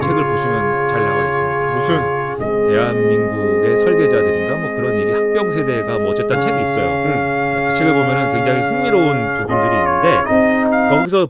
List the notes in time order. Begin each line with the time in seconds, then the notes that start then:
0.00 C#3 F4 G#4 C#5
2.38 G#3 C4 D#5
6.31 C#3 C#4 F5
9.48 C#4 F4 D#5
9.86 C#5
10.25 C4 D#4 D#5
10.71 F5